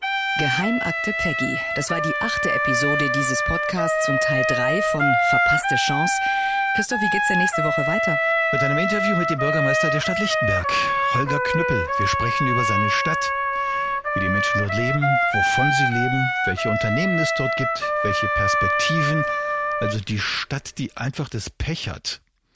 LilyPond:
\new Staff \with { instrumentName = "trumpet" } { \time 4/4 \tempo 4 = 96 g''4 e''2 d''4~ | d''2 dis''2 | f''4 g''2 gis''4 | e''2. dis''4 |
e''8 dis''8 cis''4 b'4 cis''4~ | cis''2~ cis''8 d''4 e''8 | f''8 g''4 fis''4 e''4.~ | e''8 d''2.~ d''8 | }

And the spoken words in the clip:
Geheimakte Peggy. Das war die achte Episode dieses Podcasts und Teil drei von Verpasste Chance. Christoph, wie geht's denn nächste Woche weiter? Mit einem Interview mit dem Bürgermeister der Stadt Lichtenberg, Holger Knüppel. Wir sprechen über seine Stadt, wie die Menschen dort leben, wovon sie leben, welche Unternehmen es dort gibt, welche Perspektiven. Also die Stadt, die einfach das Pech hat,